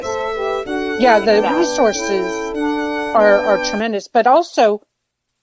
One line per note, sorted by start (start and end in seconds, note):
0.00 0.65 A3
0.00 0.34 A4
0.00 0.32 C5
0.00 0.65 E5
0.33 0.63 G4
0.33 0.65 B4
0.63 0.95 D4
0.63 0.95 F#4
0.63 1.28 A4
0.63 1.27 F#5
0.95 1.27 C#4
0.95 1.26 E4
1.26 1.90 B3
1.26 1.89 D4
1.26 1.91 B4
1.26 2.54 G5
1.91 2.52 C#4
1.91 2.55 E4
1.91 3.17 A4
2.52 3.14 D4
2.52 3.80 D4
2.52 3.17 F#5
3.14 3.77 B3
3.14 3.80 B4
3.14 3.80 G5